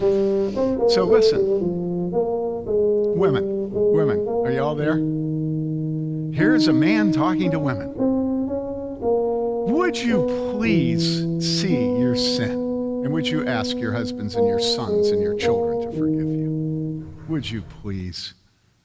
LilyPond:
\new Staff \with { instrumentName = "tuba" } { \time 4/4 \tempo 4 = 113 g4 c'8 ais8 a8 g8 f4 | ais4 gis4 g4 gis4 | ais4 dis2. | dis'2 cis'4 c'4 |
cis'4 ais2 b4 | e2 b2~ | b2. ais4 | gis4 ais4 dis2 | }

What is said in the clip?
so listen, women, women, are you all there? Here's a man talking to women. Would you please see your sin? And would you ask your husbands and your sons and your children to forgive you? Would you please?